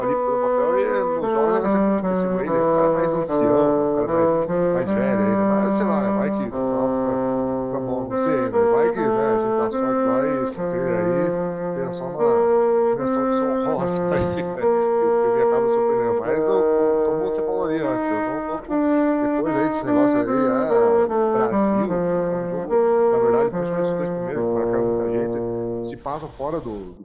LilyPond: \new Staff \with { instrumentName = "bassoon" } { \time 4/4 \tempo 4 = 74 b4. a8 g8 fis8 e4 | d4 e8 f8 g2 | c2 c'8 ais8 a4 | c'4 f2 ais4 |
c'4 f4 ais2 | dis2 dis'4 d'4 | dis'8 d'8 c'8 ais8 a8 g8 f4 | ais4 f4 ais,2 | }